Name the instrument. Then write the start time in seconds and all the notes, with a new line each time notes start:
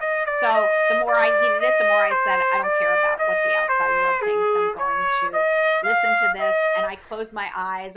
trumpet
0.00 D#5
0.25 D5
0.53 D#5
1.07 D5
1.60 D#5
2.10 C5
2.63 D5
3.18 D#5
3.68 C5
4.21 G#4
4.78 C#5
5.32 D#5
5.83 F5
6.38 D#5